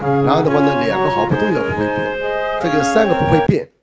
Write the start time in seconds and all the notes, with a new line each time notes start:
0.00 C#3 C#4 G#4 F5
0.23 D#4 F#5
0.43 C#4 F4 C#5 G#5
0.88 F#3 F#4 A#5
1.10 F4
1.29 G#3 D#4 C5 G#5
1.51 C#4 A#4
1.72 D#4 C5
2.18 G#4 D#5
2.60 C#4 C#5 F5
3.04 C4 A#4 G5
3.27 A#3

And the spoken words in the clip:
然后的话呢，两个好不重要不会变，这个三个不会变。